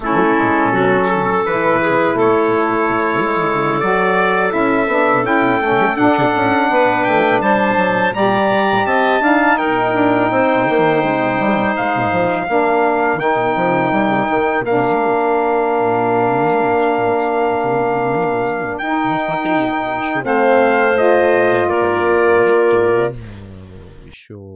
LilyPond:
<<
  \new Staff \with { instrumentName = "trumpet" } { \time 4/4 \tempo 4 = 83 a'2 b'4 cis''4~ | cis''4~ cis''16 d''4 e''4 g''8.~ | g''16 fis''4. g''8 a''4 ais''8.~ | ais''16 a''4 g''2~ g''8.~ |
g''16 f''2 g''4.~ g''16~ | g''16 f''2.~ f''8.~ | f''2 g''2 | f''4 dis''4 d''2 | }
  \new Staff \with { instrumentName = "clarinet" } { \time 4/4 e'4 fis'8 a'4 gis'8 a'4~ | a'1~ | a'4~ a'16 b'4 c''4 d''8.~ | d''16 dis''8 f''8 ais'4 c''4.~ c''16~ |
c''4~ c''16 ais'2~ ais'8.~ | ais'1~ | ais'1 | c''2 ais'2 | }
  \new Staff \with { instrumentName = "saxophone" } { \time 4/4 cis'2 e'2~ | e'4~ e'16 fis'4 e'8 d'8 e'8 cis'16~ | cis'16 d'2. g'8.~ | g'8. dis'2.~ dis'16~ |
dis'4~ dis'16 d'4 dis'4.~ dis'16~ | dis'16 d'2.~ d'8.~ | d'2 dis'2 | c'4 f'2. | }
  \new Staff \with { instrumentName = "bassoon" } { \time 4/4 a8 gis8 fis4 e4 a4~ | a8 gis8. fis4 cis'8 b8 cis'8 a16~ | a16 d'8 cis'8 b8 a8 g8 fis8 g8.~ | g16 c'8 d'8 dis'8 d'8 c'8 ais8 gis8 g16~ |
g16 gis8 f8 ais4 dis8 f8 g8 dis16~ | dis16 ais2.~ ais8.~ | ais2 dis'2 | a2 ais2 | }
>>